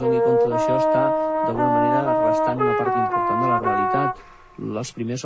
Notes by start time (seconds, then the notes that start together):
0.00 A#3
0.50 D#4
1.57 D4
2.04 D#4
2.58 G#4
2.84 F#4
3.10 F4
3.64 F#4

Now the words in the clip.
doni compte d'això està, d'alguna manera, restant una part important de la realitat els primers